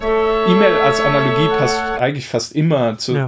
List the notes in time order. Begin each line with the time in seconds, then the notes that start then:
0.00 A3 A4 C#5 E5
1.49 F#5